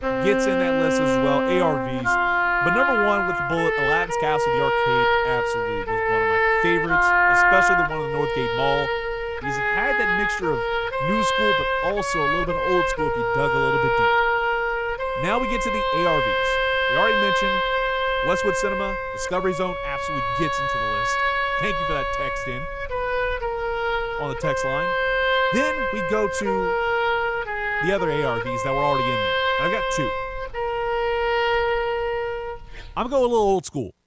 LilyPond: \new Staff \with { instrumentName = "oboe" } { \time 4/4 \tempo 4 = 59 c'2 f'4. a'8 | ais'4.~ ais'16 a'4 f'4 ais'16~ | ais'4~ ais'16 gis'4 ais'8 c''4 cis''16~ | cis''16 c''8 ais'2 c''4~ c''16~ |
c''2. cis''4~ | cis''2~ cis''8 b'8 ais'4 | c''2 ais'4 gis'8 ais'8 | c''2 ais'2 | }